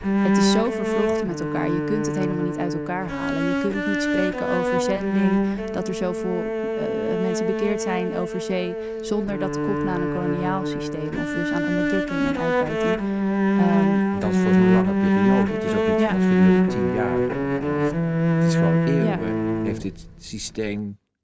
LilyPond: \new Staff \with { instrumentName = "cello" } { \time 4/4 \tempo 4 = 97 g4 a4 d2~ | d4 cis'4 d'4 b4 | g4 a2.~ | a2. d4~ |
d2 d'4. cis'8 | b8 a8 g2 fis4 | g4 a4 fis4 b,4 | cis8 d8 e2 a,4 | }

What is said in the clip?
het is zo vervlochten met elkaar. Je kunt het helemaal niet uit elkaar halen. Je kunt niet spreken over zending, dat er zoveel eh, mensen bekeerd zijn over zee, zonder dat te koppelen aan een koloniaal systeem of dus aan onderdrukking en uitbuiting. Ehm, En dan voor zo'n lange periode. Het is ook niet Ja. vast gedurende tien jaar. Of, het is gewoon eeuwen heeft dit systeem